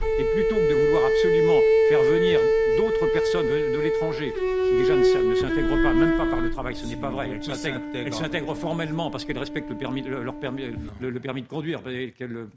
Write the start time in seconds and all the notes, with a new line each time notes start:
0.01 A4
4.35 F#4
5.48 E4
6.54 D4